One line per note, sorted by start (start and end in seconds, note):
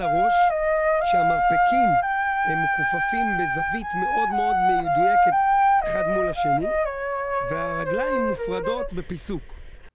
0.00 0.49 F5
0.49 1.00 D#5
1.00 2.02 F5
2.02 3.80 G5
3.80 4.30 G#5
4.30 4.81 F#5
4.83 5.31 F5
5.31 5.81 G5
5.81 6.32 D#5
6.34 6.60 F5
6.60 6.85 D#5
6.85 7.85 C#5
7.85 8.36 C5
8.37 8.63 A#4
8.63 8.75 C5
8.75 8.88 C#5